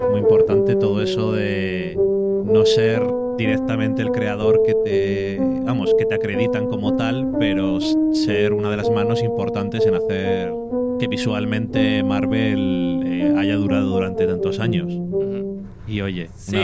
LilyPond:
\new Staff \with { instrumentName = "tuba" } { \time 4/4 \tempo 4 = 123 b8 a8 g4 fis2 | g4 a4 b4 c'4~ | c'16 b8. a4 g4 c'4 | a4 b4 c'4 d'4 |
dis'4 gis4 ais2 | a4 ais4 b2 | c'2. d'4 | c'8 ais8 a8 g8 f4 g4 | }